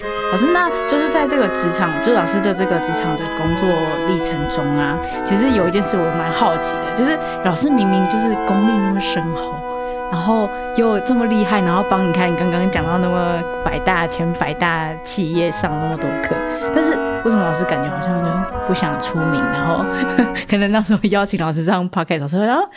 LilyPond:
<<
  \new Staff \with { instrumentName = "flute" } { \time 4/4 \tempo 4 = 94 dis''4 e''4 dis''4 e''4 | fis''4 gis''4. fis''4.~ | fis''8 e''2.~ e''8 | g''4 fis''8 g''16 a''16 g''8 fis''4.~ |
fis''1~ | fis''1 | gis''8 fis''8 e''2 dis''4 | cis''4 b'2 ais'4 | }
  \new Staff \with { instrumentName = "oboe" } { \time 4/4 c''4 cis''4 gis'2 | b'1 | a'4 g'2. | b'4 c''4 b'2~ |
b'1~ | b'1~ | b'8 ais'8 gis'4 fis'2~ | fis'8 e'8 dis'4 f'4 fis'4 | }
  \new Staff \with { instrumentName = "clarinet" } { \time 4/4 gis'4 fis'2 e'4 | dis'4 e'2. | dis'4 b2. | e'2. dis'4~ |
dis'1~ | dis'1~ | dis'4 e'8 dis'8 cis'4 b4 | ais4 b4 cis'2 | }
  \new Staff \with { instrumentName = "bassoon" } { \time 4/4 gis4 ais4 c'4 cis'4 | b8 a8 gis8 fis8 e4 b4 | b,4 e2.~ | e4 a4 b2~ |
b1~ | b1 | gis4 cis'8 b8 ais4 b4 | fis4 gis4 cis4 fis4 | }
>>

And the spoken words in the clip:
老师，那就是在这个职场，就老师的这个职场的工作历程中啊，其实有一件事我蛮好奇的，就是老师明明就是功力那么深厚，然后又这么厉害，然后帮你看你刚刚讲到那么百大前百大企业上那么多课，但是为什么老师感觉好像就不想出名？然后 可能那时候邀请老师上 podcast，老师说啊，